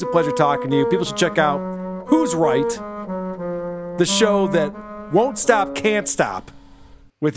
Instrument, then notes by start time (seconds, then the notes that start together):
bassoon
0.00 B3
0.69 A#3
1.03 G#3
1.36 F#3
2.05 B3
2.40 A#3
2.74 G#3
3.06 F#3
3.36 F3
4.06 G3
4.71 G#3
5.43 C#3